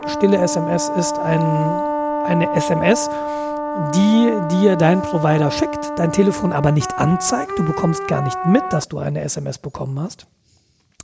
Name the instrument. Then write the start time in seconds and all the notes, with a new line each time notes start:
trombone
0.00 D4
6.80 F#4
7.48 G4
8.14 F#4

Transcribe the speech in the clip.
Stille SMS ist ein, eine SMS, die dir dein Provider schickt, dein Telefon aber nicht anzeigt. Du bekommst gar nicht mit, dass du eine SMS bekommen hast.